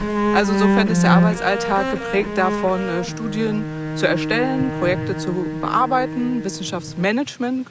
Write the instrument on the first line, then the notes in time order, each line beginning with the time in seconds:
cello
0.00 G#3
0.42 G3
0.88 F3
1.33 A#3
1.76 C4
1.96 A#3
2.24 G#3
2.69 A#3
3.07 D#3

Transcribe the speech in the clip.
Also insofern ist der Arbeitsalltag geprägt davon, äh, Studien zu erstellen, Projekte zu bearbeiten, Wissenschaftsmanagement